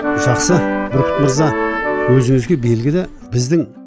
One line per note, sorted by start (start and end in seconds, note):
0.00 0.45 D3
0.00 0.90 D4
0.00 0.46 F#4
0.00 0.45 D5
0.46 0.90 G3
0.46 0.90 G4
0.46 0.89 B4
0.89 1.34 E3
0.89 1.14 E4
0.89 1.35 B4
0.89 1.33 D5
1.14 1.36 G4
1.34 1.79 A3
1.34 1.81 E4
1.34 2.26 A4
1.34 1.81 C#5
1.81 2.26 D3
1.81 2.26 F#4
1.81 2.26 D5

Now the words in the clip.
жақсы бүркіт мырза. Өзіңізге белгілі біздің